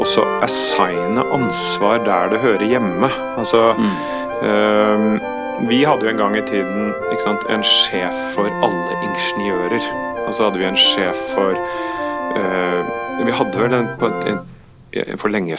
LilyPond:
<<
  \new Staff \with { instrumentName = "trumpet" } { \time 4/4 \tempo 4 = 133 d''4 dis''4 f''2 | g''2.~ g''8 a''8~ | a''4. g''2~ g''8~ | g''4. e''2 f''8~ |
f''8 g''2 a''4.~ | a''2~ a''8 g''4.~ | g''4. a''2 g''8~ | g''2. f''4 | }
  \new Staff \with { instrumentName = "horn" } { \time 4/4 ais'8 a'8 g'4 c''8 ais'4 a'8 | d''4. c''2~ c''8~ | c''8 d''2 c''4 d''8 | c''8 b'4 c''2~ c''8~ |
c''8 d''4 c''2~ c''8~ | c''4. d''2 c''8~ | c''2~ c''8 d''4. | c''8 d''8 c''4. ais'8 a'4 | }
  \new Staff \with { instrumentName = "trombone" } { \time 4/4 g'8 f'8 dis'8 d'8 c'4 f'4~ | f'4. e'8 f'8 g'8 e'8 f'8~ | f'2~ f'8 e'4 d'8~ | d'8 g'2. f'8~ |
f'4. e'4 f'4.~ | f'2.~ f'8 e'8 | f'8 g'8 e'8 f'2~ f'8~ | f'2 e'4 c'4 | }
  \new Staff \with { instrumentName = "tuba" } { \time 4/4 g4 c'8 ais8 a8 g8 f4 | ais4 cis'8 c'8 d'8 e'8 c'8 f'8 | e'8 d'8 c'8 ais8 b8 c'8 a8 b8~ | b8 a8 g8 c'4. ais8 a8~ |
a8 ais4 c'4 f4.~ | f8 f'8 e'8 d'8 c'8 ais4 c'8 | d'8 e'8 c'8 f'8 e'8 d'8 c'8 ais8 | a8 ais8 c'4 c4 f4 | }
>>